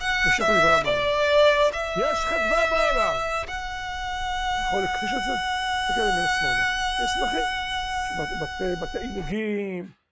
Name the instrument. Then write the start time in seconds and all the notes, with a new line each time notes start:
violin
0.00 F#5
0.40 E5
0.84 D5
1.72 E5
3.47 F#5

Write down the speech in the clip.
המשך לדברי המר"ן. יש חדווה בעולם. אתה יכול להכחיש את זה? תסתכל ימינה שמאלה, שיש שמחים. יש בתי, בתי עינוגים,